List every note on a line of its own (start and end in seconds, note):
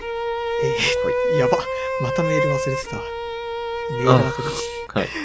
0.00 0.81 A#4
0.82 1.62 B4
1.62 2.84 C5
2.84 4.87 A#4